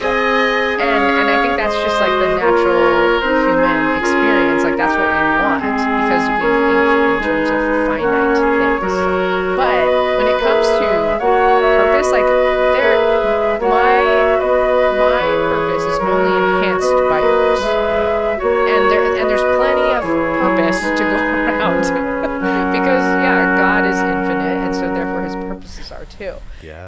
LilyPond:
<<
  \new Staff \with { instrumentName = "flute" } { \time 4/4 \tempo 4 = 75 gis''4 f''4 dis''4 cis''4 | c''4 ais'2 gis'4 | cis''4 b'4 cis''2 | dis''4 e''4 fis''8 e''8 dis''4 |
e''4 fis''8 e''8 dis''4 cis''4~ | cis''4 dis''4 e''4 cis''4 | dis''4 cis''4 b'2 | ais'1 | }
  \new Staff \with { instrumentName = "oboe" } { \time 4/4 dis''4 cis''4 c''4 ais'4~ | ais'8 gis'4. g'4 gis'4~ | gis'2 fis'8 gis'8 ais'4 | b'2 cis''4 b'4~ |
b'4 cis''4 b'2 | ais'4 b'2 cis''4 | b'8 ais'8 gis'2. | fis'1 | }
  \new Staff \with { instrumentName = "clarinet" } { \time 4/4 gis'2~ gis'8 fis'8 f'4 | dis'4 f'4 dis'8. cis'16 c'4 | cis'4 dis'4 cis'4 fis'4~ | fis'4 gis'4 fis'2 |
gis'4 fis'2 gis'4 | fis'2 gis'4 fis'4~ | fis'4 e'4 dis'4 cis'4~ | cis'1 | }
  \new Staff \with { instrumentName = "bassoon" } { \time 4/4 c'4 cis'4 gis4 ais4 | c'4 cis'4 dis'4 gis4 | ais4 gis4 ais4 fis4 | b4 ais8 gis8 ais4 b4 |
ais8 gis8 ais4 b4 e4 | fis4 b8 ais8 gis4 ais4 | b4 e8 fis8 gis4 f8 cis8 | fis1 | }
>>